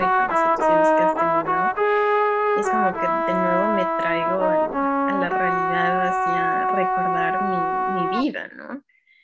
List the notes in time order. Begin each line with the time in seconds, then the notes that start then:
0.00 F#4
0.29 E4
0.60 D#4
1.16 E4
1.45 F#4
1.76 G#4
2.64 F#4
2.94 E4
4.39 D#4
4.72 C#4
5.29 F#4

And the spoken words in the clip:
y con las situaciones que has tenido. Y es como que de nuevo me traigo a la realidad hacia recordar mi, mi, vida, ¿no?